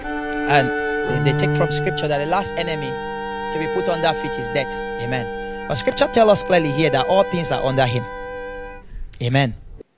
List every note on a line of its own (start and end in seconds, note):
0.00 8.79 D4
0.00 1.05 D4
0.00 2.09 A4
0.00 2.09 F#5
1.09 2.08 D3
2.08 8.80 G3
2.08 5.71 A#4
2.08 8.81 G5
5.71 8.82 B4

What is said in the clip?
and they take from scripture that the last enemy to be put under feet is death. Amen. But scripture tells us clearly here that all things are under him. Amen.